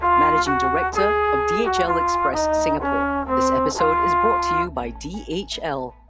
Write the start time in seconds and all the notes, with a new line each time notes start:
0.01 F4
0.46 F#4
0.95 G#4
1.65 F#4
1.88 F4
2.33 D#4
2.81 C#4
3.26 C4
3.79 F4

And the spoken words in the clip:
Managing Director of DHL Express Singapore. This episode is brought to you by DHL.